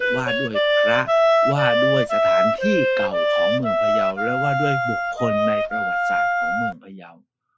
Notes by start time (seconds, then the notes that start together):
0.00 B4
0.26 C#5
0.53 D5
1.06 E5
1.56 D5
2.08 E5
2.58 C5
3.10 D5
3.62 E5
4.15 F5
5.16 D#5
5.69 F5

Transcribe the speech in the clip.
ว่าด้วยพระว่าด้วยสถานที่เก่าของเมืองพะเยา และว่าด้วยบุคคลในประวัติศาสตร์ของเมืองพะเยา